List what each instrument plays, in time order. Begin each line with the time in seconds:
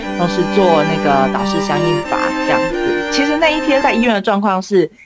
0.00 cello G3, viola D4, violin B4 G5
1.37 viola G4, violin D5 A#5
1.70 viola F4
2.03 cello C4, viola D#4, violin C5 A5
2.69 cello D4, viola F4, violin A#4 G5
3.06 viola D4
3.39 cello C4, viola D#4, violin C5 A5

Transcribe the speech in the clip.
同时做那个导师相应法这样子。其实那一天在医院的状况是。